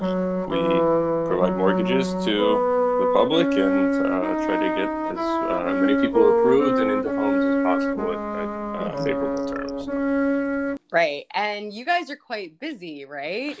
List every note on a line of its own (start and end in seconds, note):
0.00 0.47 F#3
0.48 1.39 E3
1.39 2.33 F#3
2.36 3.29 B3
3.29 4.21 C#4
4.21 5.14 D#4
5.15 5.62 E4
5.62 6.09 C#4
6.12 6.57 A#3
6.57 7.04 C4
7.04 7.96 C#4
7.96 8.90 G#3
8.90 9.84 C#3
9.85 10.77 C#4